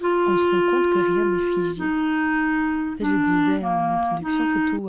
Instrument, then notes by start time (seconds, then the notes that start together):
clarinet
0.00 F4
1.76 D#4
3.00 D4
3.60 A#3
4.21 D#4